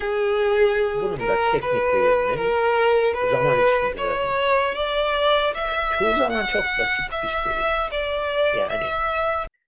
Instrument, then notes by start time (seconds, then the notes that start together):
violin
0.00 G#4
1.19 A#4
1.61 B4
2.36 A#4
3.14 B4
3.97 C#5
4.74 D5
5.54 E5
6.29 F#5
7.11 E5
7.91 D5
8.68 E5